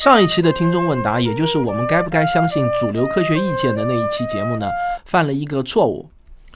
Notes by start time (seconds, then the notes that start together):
0.00 D#5
0.41 C5
1.24 A#4
1.67 D5
2.10 F5
2.50 D5
2.94 D#5
3.34 C5
3.76 D5
4.17 D#5
4.59 F5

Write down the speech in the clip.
上一期的听众问答，也就是我们该不该相信主流科学意见的那一期节目呢，犯了一个错误。